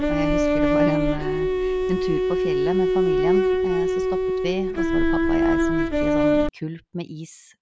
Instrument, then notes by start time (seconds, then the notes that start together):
viola
0.00 D4
1.21 F#4
4.75 E4
5.91 D4